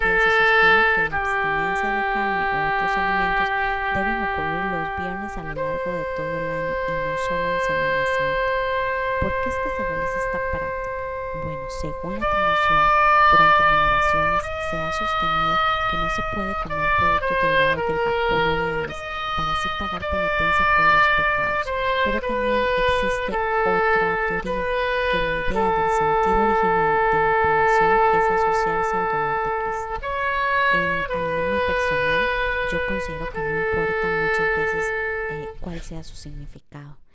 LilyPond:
\new Staff \with { instrumentName = "oboe" } { \time 4/4 \tempo 4 = 54 a'4 g'2.~ | g'4 c''2.~ | c''2. d''4~ | d''4 dis''2 d''8 c''8 |
ais'4 dis''4 d''4. c''8 | b'4 a'4 b'4 a'4~ | a'2. cis''4 | b'2 a'2 | }